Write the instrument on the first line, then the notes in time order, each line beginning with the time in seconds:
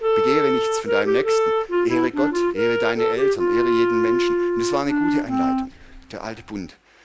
clarinet
0.00 A4
0.85 A#4
1.05 G4
1.23 A4
1.68 F4
1.87 E4
2.12 D4
2.31 F4
2.54 A#4
2.95 A4
3.16 G4
3.36 F4
4.84 D4
5.24 C4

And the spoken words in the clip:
Begehre nichts von deinem Nächsten. Ehre Gott, ehre deine Eltern, ehre jeden Menschen. Und das war eine gute Anleitung, der alte Bund.